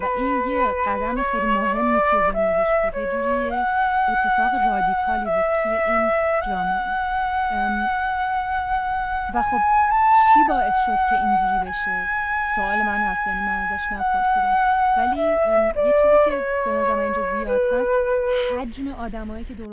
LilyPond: \new Staff \with { instrumentName = "flute" } { \time 4/4 \tempo 4 = 103 b'2 cis''4 d''4 | e''4 cis''4 fis''2~ | fis''4 e''2 fis''4~ | fis''1 |
gis''4 a''4 fis''2 | gis''1 | fis''2 e''4 d''4 | cis''2 b'2 | }